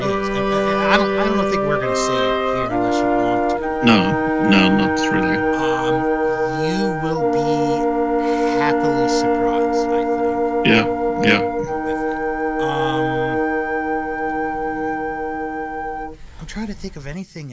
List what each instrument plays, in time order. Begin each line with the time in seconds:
0.00 bassoon G3, clarinet G4, oboe B4, flute D5
1.79 bassoon C4, oboe C5, flute D#5
2.68 bassoon D4, clarinet F4, oboe A#4, flute F5
3.58 clarinet D#4, bassoon D#4, flute G5
5.40 bassoon D#3
7.14 bassoon A#3, clarinet D4, flute F5
11.65 bassoon D#3, clarinet D#4, flute G5